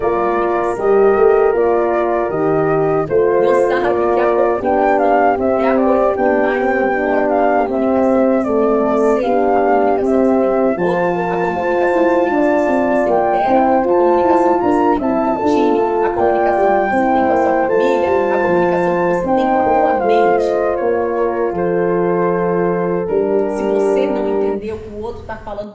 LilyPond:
<<
  \new Staff \with { instrumentName = "flute" } { \time 4/4 \tempo 4 = 78 d''4 dis''4 d''4 dis''4 | c''4 d''4 g''8 f''8 e''8 d''8 | g''4. f''8 e''4 d''4 | f''4 e''4 a''2~ |
a''4 g''4 a''4 ais''8 a''8~ | a''4 g''2 a''4~ | a''4 g''4 f''8 dis''8 cis''4 | c''2 ais'2 | }
  \new Staff \with { instrumentName = "horn" } { \time 4/4 ais'1 | c''4 ais'4 g'2~ | g'2. a'4 | g'2 c''8 ais'8 c''4 |
d''4. c''4. ais'8 e''8 | a'4 d''4 c''2~ | c''2.~ c''8 ais'8 | a'2~ a'16 g'4.~ g'16 | }
  \new Staff \with { instrumentName = "horn" } { \time 4/4 f'4 g'4 f'4 g'4 | f'2 d'4 c'4 | d'8 c'8 d'4 c'4 a4 | d'4 c'4 f'2~ |
f'4. e'8 f'4. e'8 | f'2 e'4 f'4~ | f'4 dis'4 f'2~ | f'2 d'2 | }
  \new Staff \with { instrumentName = "tuba" } { \time 4/4 ais4 g8 a8 ais4 dis4 | a4 ais4 b4 c'4 | b2 c'2 | b4 c'4 f4 f'8 e'8 |
d'8 c'8 ais8 c'8 f'8 e'8 d'8 c'8 | d'8 a8 ais8 g8 c'8 ais8 a8 g8 | f4 c'8 ais8 a4 ais4 | f2 g2 | }
>>